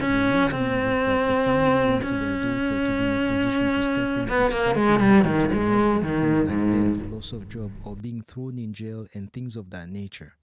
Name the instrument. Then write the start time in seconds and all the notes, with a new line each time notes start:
cello
0.00 C#4
0.50 C4
2.02 C#4
4.28 B3
4.51 A#3
4.75 G#3
4.99 G3
5.24 D#3
5.53 G#3
6.02 D#3
6.48 G#2